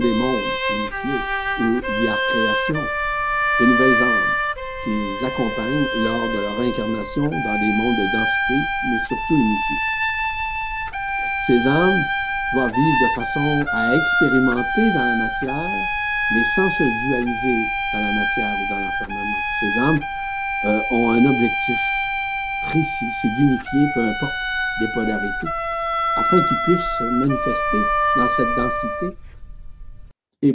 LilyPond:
\new Staff \with { instrumentName = "oboe" } { \time 4/4 \tempo 4 = 66 c''4 g'4 c''4 d''4~ | d''4 c''2. | g''2 a''2 | g''2 a''8 g''8 f''4 |
g''4 gis''2 g''4~ | g''4 gis''4 g''2~ | g''2 fis''2 | e''2 d''2 | }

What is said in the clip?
des mondes unifiés, où il y a création, de nouvelles âmes, qui les accompagnent lors de leur incarnation dans des mondes de densité, mais surtout unifiés. Ces âmes doivent vivre de façon à expérimenter dans la matière, mais sans se dualiser dans la matière ou dans l'enfermement. Ces âmes euh, ont un objectif précis, c'est d'unifier, peu importe des polarités, afin qu'ils puissent se manifester dans cette densité et